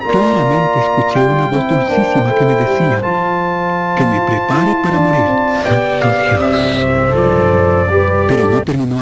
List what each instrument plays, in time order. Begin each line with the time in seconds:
0.00 tuba A#3, trombone F4, trumpet A#5
0.06 horn D5
1.14 tuba G3, trumpet G5
1.51 tuba C4, trombone E4, horn C5
1.88 tuba A#3, trombone D4
2.26 tuba A3, trombone E4
2.65 tuba G3
3.02 tuba F3, trombone F4, trumpet A5
4.15 tuba F4
4.51 tuba E4
4.90 tuba D4, horn D5
5.26 tuba C4
5.64 tuba B3, trombone G4, trumpet G5
6.01 trumpet F5
6.38 tuba C4, trumpet E5
6.76 horn C5
7.10 tuba F3, trombone A4, trumpet D5
7.88 tuba G3, trombone G4, horn B4
8.27 horn A4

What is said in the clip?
claramente escuché una voz dulcísima que me decía que me prepare para morir. Santo Dios. Pero no terminó